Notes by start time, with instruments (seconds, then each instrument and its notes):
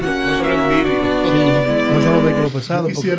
0.00 cello A#3, viola C#4, violin F#4 F#5
0.43 violin E5
0.82 cello B3, viola D4, violin D5
1.65 cello G#3, viola B3, violin E4